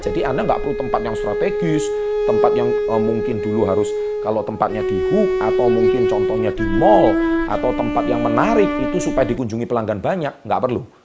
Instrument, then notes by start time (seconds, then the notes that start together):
viola
0.00 G#4
4.69 F#4
6.57 E4
7.49 D4